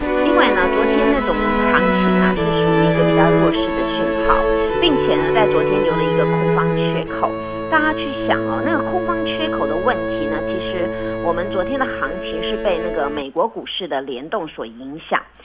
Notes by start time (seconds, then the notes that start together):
0.00 B3 D4 F#4 B4
0.59 A3 C#4
1.14 G#3 B3 E5
1.20 B4
1.77 F#3
2.35 E3 E4 A4 D5
2.94 G#4
3.52 A3 A4 C#5
4.68 D3 F#4 B4
5.87 E3 E4 G#4
7.05 A2 A4 C#5
12.03 A3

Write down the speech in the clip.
因为呢，昨天那种行情啊，是属于一个比较弱势的讯号，并且呢，在昨天留了一个空方缺口。大家去想哦，那个空方缺口的问题呢，其实我们昨天的行情是被那个美国股市的联动所影响。